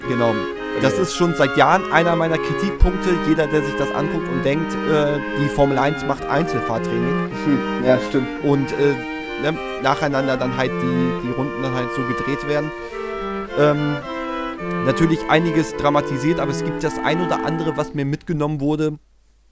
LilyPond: <<
  \new Staff \with { instrumentName = "oboe" } { \time 4/4 \tempo 4 = 107 cis''4 dis''4 f''4 dis''4 | cis''4 dis''4 c''4. cis''8 | dis''4 c''4 f''4 dis''8 d''8 | c''8 d''8 dis''4 f''4 g''4~ |
g''2 f''8 dis''8 d''8 dis''8 | d''2. e''4 | f''4 e''4 d''4 c''4 | b'2 a'2 | }
  \new Staff \with { instrumentName = "violin" } { \time 4/4 gis'2~ gis'8 cis''4 c''8 | gis'4 ais'4 gis'2 | ais'4 gis'2 g'4 | gis'4 ais'4 c''8 ais'4.~ |
ais'4 dis''8 d''8 c''8 ais'8 a'4 | ais'1 | c''8 d''8 c''8 b'8 a'2~ | a'4 gis'4 e'2 | }
  \new Staff \with { instrumentName = "clarinet" } { \time 4/4 f'4 dis'8 gis'4. fis'4 | f'4 dis'2 f'4 | dis'2 cis'8 c'8 ais4 | f'4 dis'4. d'8 dis'4~ |
dis'8 f'8 g'4 c'4 f'4~ | f'2. g'4 | f'8 d'8 e'4 f'4 e'4 | f'4 e'8 d'8 c'2 | }
  \new Staff \with { instrumentName = "cello" } { \time 4/4 cis'4 c'4 cis'4 gis4 | cis4 g4 gis4 g8 f8 | g4 gis4 cis4 dis4 | f4 g4 gis8 ais8 dis4 |
dis'8 d'8 c'8 ais8 a8 g8 f4 | ais2. a8 g8 | a8 b8 c'4 f8 g8 a4 | d4 e4 a2 | }
>>